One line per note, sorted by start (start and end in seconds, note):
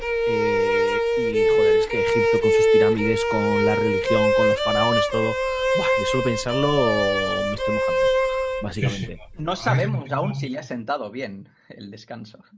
0.00 1.32 A#4
1.32 1.86 A4
1.89 2.41 A#4
2.41 2.95 A4
2.97 4.04 A#4
4.04 4.57 C5
4.57 5.10 D5
5.10 6.45 C5
6.48 7.56 D5
7.57 8.65 C5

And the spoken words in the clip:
Eh, y joder, es que Egipto con sus pirámides, con la religión, con los faraones, todo, ¡buah! de solo pensarlo me estoy mojando, básicamente. No sabemos aún si le ha sentado bien el descanso.